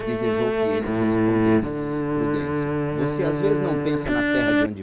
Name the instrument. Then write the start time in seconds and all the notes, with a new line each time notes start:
cello
0.00 A3
0.85 A2
1.63 D3
4.07 D4